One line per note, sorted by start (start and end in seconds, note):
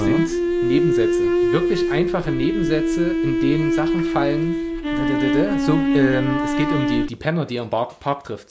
0.00 0.29 E4
0.29 2.23 F4
2.25 4.83 E4
4.83 5.47 D4
5.47 6.10 C#4
6.10 7.07 D4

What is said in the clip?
sind Nebensätze. Wirklich einfache Nebensätze, in denen Sachen fallen. Da, da, da. So, ähm, es geht um die, die Penner, die er im Park, Park trifft.